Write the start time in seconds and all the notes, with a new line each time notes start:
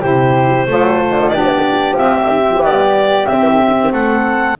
0.00 C3 E4 G4 C5
0.66 A3 F4 A4
1.28 B3 D4 G4 D5
1.97 C4 E5
2.60 G3 B3 D5
3.26 C4 E5
3.92 A3 A4 F#5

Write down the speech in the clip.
jibbaa karaahiyata jibbaa an turaa argamuutiif jecha